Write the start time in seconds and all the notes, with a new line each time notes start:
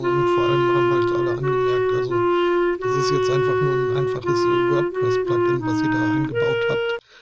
0.00 F4
1.39 F#4
2.07 F4
2.78 F#4
4.23 F4
4.91 F#4
5.24 F4
5.58 D#4
6.31 A#4